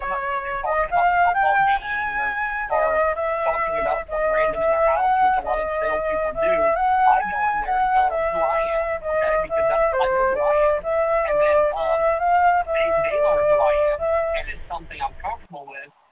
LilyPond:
\new Staff \with { instrumentName = "flute" } { \time 4/4 \tempo 4 = 133 cis''4. dis''8 f''4 g''4 | gis''2 dis''4 e''4~ | e''4 dis''4 e''4 fis''4 | dis''2 e''4 fis''4 |
gis''4 fis''4 e''2 | dis''4 e''4 c''4 d''4 | e''4 d''4 e''4 f''4 | e''4 d''2 e''4 | }